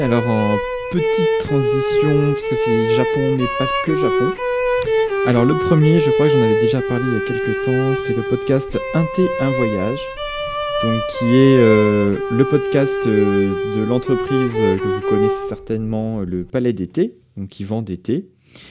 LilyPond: \new Staff \with { instrumentName = "violin" } { \time 4/4 \tempo 4 = 124 b'2 a'4 gis'4~ | gis'4 a'2 cis''4 | fis'4 b'4 a'8 g'8 fis'4 | a'2 g'2~ |
g'2 c''2~ | c''4 d''2 c''4~ | c''4 g'2.~ | g'4 fis'8 g'8 a'8 fis'8 g'4 | }